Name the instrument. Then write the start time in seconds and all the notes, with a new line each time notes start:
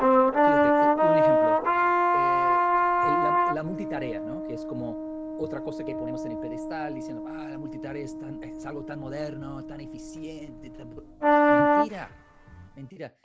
trombone
0.00 C4
0.33 D4
0.97 D#4
1.65 F4
3.56 D#4
11.22 D4